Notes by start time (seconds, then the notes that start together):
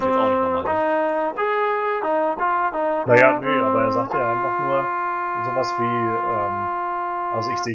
0.00 C4
0.66 D#4
1.37 G#4
2.03 D#4
2.39 F4
2.72 D#4
3.07 D4
3.42 C4
4.12 F4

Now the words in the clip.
es jetzt auch nicht nochmal, ne? Naja, nö, aber er sagte ja einfach nur sowas wie, ähm, also ich sehe